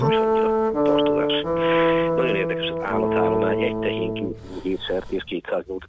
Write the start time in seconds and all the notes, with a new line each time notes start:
0.00 A3
0.72 D3
1.43 E3
2.88 A2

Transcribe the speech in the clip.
nem is annyira tartozás. Nagyon érdekes az állatállomány, egy tehén, két ló, hét sert és 208